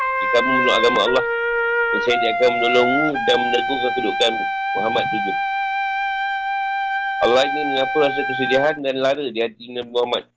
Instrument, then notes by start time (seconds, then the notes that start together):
trumpet
0.00 C5
1.04 A#4
2.08 F5
3.13 G5